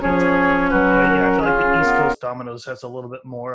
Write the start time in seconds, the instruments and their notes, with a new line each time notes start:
0.00 bassoon F3, clarinet C#4, oboe G#4, flute C#5
0.70 bassoon F#3, oboe F#4, flute B4
1.08 flute A#4
1.41 bassoon C#3, oboe F4, flute G#4
1.79 clarinet B3, flute A#4